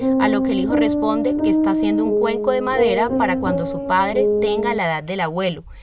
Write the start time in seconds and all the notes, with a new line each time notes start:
0.00 C4
0.69 D4
1.38 D#4
2.04 G#3
2.75 A#3
3.09 C4
3.45 C#4
4.12 G#3